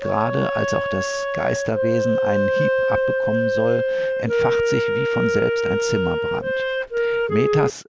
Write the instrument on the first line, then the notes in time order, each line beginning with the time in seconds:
clarinet
0.00 C#5
1.71 C5
4.27 A#4
6.41 C5
6.90 A#4
7.29 G#4